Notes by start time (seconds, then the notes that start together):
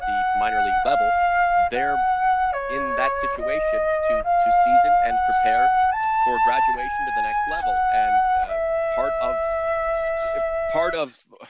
0.00 F#5
0.85 F5
1.73 F#5
2.52 C#5
3.38 D#5
4.23 F5
5.08 F#5
5.91 A5
6.76 G#5
7.61 F#5
8.47 E5